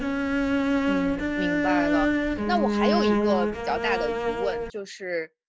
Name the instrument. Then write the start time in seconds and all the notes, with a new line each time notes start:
cello
0.00 C#4
1.19 D4
2.36 G#3
3.53 A#3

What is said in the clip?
嗯，明白了。那我还有一个比较大的疑问，就是，